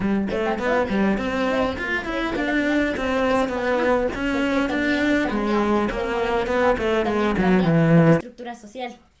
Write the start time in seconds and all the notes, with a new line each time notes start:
0.00 G3
0.30 A3
0.58 B3
0.89 G3
1.17 C4
1.78 F4
2.05 E4
2.35 D4
2.96 C4
3.48 B3
4.15 C#4
4.69 D4
5.30 G#3
5.90 A#3
6.47 B3
6.78 A3
7.06 G#3
7.37 F#3
7.63 E3